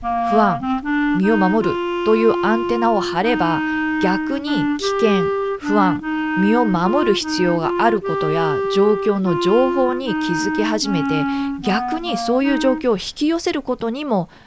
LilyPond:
\new Staff \with { instrumentName = "clarinet" } { \time 4/4 \tempo 4 = 150 ais4. c'8 d'4 dis'4 | f'1 | dis'2. d'4 | g'2 d'4 dis'4~ |
dis'4 f'4 dis'4 f'4 | g'2. f'4~ | f'4 dis'2 cis'4~ | cis'4 b4 ais4 dis'4 | }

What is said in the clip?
不安、身を守るというアンテナを張れば逆に危険、不安、身を守る必要があることや状況の情報に気づき始めて逆にそういう状況を引き寄せることにも